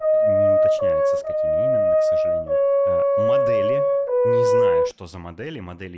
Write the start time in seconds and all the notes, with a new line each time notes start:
0.00 D#5
0.79 C#5
1.23 D#5
2.46 C#5
4.07 B4